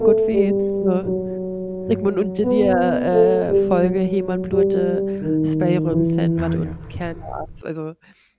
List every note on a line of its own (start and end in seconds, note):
0.00 0.32 A3
0.32 1.02 G3
1.04 2.43 F#3
2.43 3.12 B3
3.12 3.47 A3
3.49 3.81 G3
3.81 4.51 F#3
4.52 5.21 G3
5.21 5.91 D#3
5.91 6.61 E3